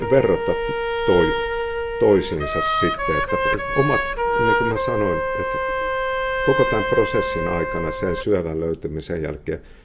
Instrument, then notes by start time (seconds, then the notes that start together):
oboe
0.00 A#4
2.39 D#5
2.97 C#5
3.27 C5
3.57 C#5
4.17 A#4
4.74 C5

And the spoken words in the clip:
verrata toi, toisiinsa sitten. Että omat, niin kuin mä sanoin, että koko tämän prosessin aikana sen syövän löytymisen jälkeen